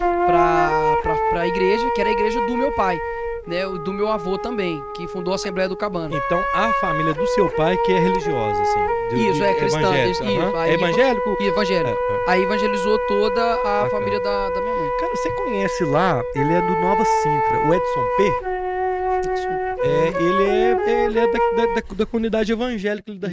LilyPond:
\new Staff \with { instrumentName = "flute" } { \time 4/4 \tempo 4 = 88 f'4 ais'8 a'8 ais'2~ | ais'4 gis'2.~ | gis'4 cis''4. b'8 ais'4 | gis'4 ais'2 b'4~ |
b'1~ | b'1 | a'2 b'4 fis'4~ | fis'4 b'8 cis''8 fis'8 gis'8 ais'4 | }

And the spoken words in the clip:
pra, pra, pra igreja, que era a igreja do meu pai né, do meu avô também, que fundou a Assembleia do Cabana. Então, a família do seu pai que é religiosa, assim. Do, isso, de, é cristã. Isso, uhum. é evangélico? Evangélico. É, é. Aí evangelizou toda a Bacana. família da, da minha mãe. Cara, você conhece lá, ele é do Nova Sintra, o Edson P? É, ele é, ele é da, da, da, da comunidade evangélica da uhum.